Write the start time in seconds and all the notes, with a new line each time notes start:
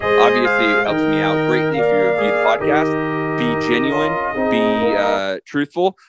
0.00 G#3 G#4 C5 D#5
0.43 F5
0.85 D#3 A#4 D#5 G5
1.72 A#3 D5 F5
2.17 G#4
2.59 D#3 G4 A#4 D#5
3.47 D#4
3.88 C#4 F4
4.34 C4 D#4 G#4
4.77 A#3 A#4